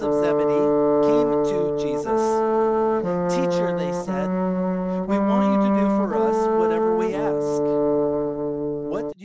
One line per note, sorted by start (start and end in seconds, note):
0.00 2.03 D3
2.04 3.02 A3
3.02 4.04 F3
4.06 5.07 F#3
5.07 6.08 G3
6.08 7.10 A3
7.10 9.12 D3